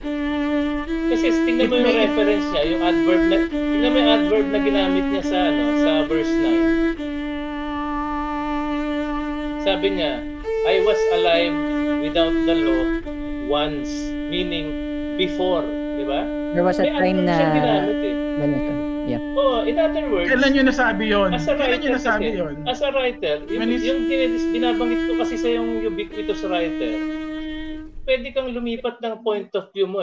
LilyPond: \new Staff \with { instrumentName = "viola" } { \time 4/4 \tempo 4 = 69 d'4 e'4 d'4 e'4 | d'4 cis'4 d'4 e'4 | d'1 | a'4 d'4 e'4 d'4~ |
d'1~ | d'1~ | d'2. e'4~ | e'2 dis'2 | }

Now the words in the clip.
Kasi tingnan mo yung may- reference niya, yung adverb na tingnan mo yung adverb na ginamit niya sa ano, sa verse 9. Sabi niya, I was alive without the law once, meaning before, di ba? there was a May time na ginamit eh. Yeah. Oh, in other words, kailan niyo nasabi yon? As a Kailan niyo nasabi kasi, yon? as a writer, yung, When is- yung binabanggit ko kasi sa yung ubiquitous writer, pwede kang lumipat ng point of view mo.